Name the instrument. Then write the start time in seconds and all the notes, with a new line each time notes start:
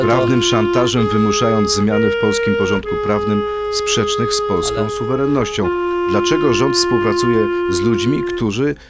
clarinet
0.00 F4
0.93 G#4
1.87 A#4
2.82 G#4
5.60 F4